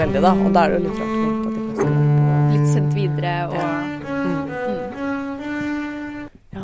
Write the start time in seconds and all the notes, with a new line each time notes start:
0.00 G3
0.89 A3
1.82 D3
3.57 D4
4.02 C#4
4.48 B3
4.93 C#4
5.38 D4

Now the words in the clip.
veldig, da. Og da er det jo litt rart å tenke på at de faktisk har vært på Blitt sendt videre og Ja. mm. mm. Ja,